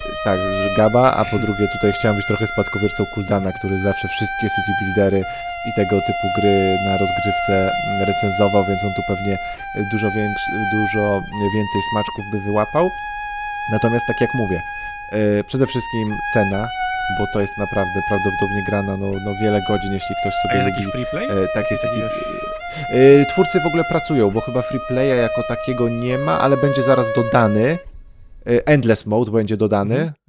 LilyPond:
\new Staff \with { instrumentName = "violin" } { \time 4/4 \tempo 4 = 69 dis''4 f''2. | g''2 f''2~ | f''2. g''4~ | g''4 ais''4 gis''2~ |
gis''2 ais''8 gis''8 fis''4 | gis''2 fis''4 f''4 | dis''2 f''2 | dis''2 cis''2 | }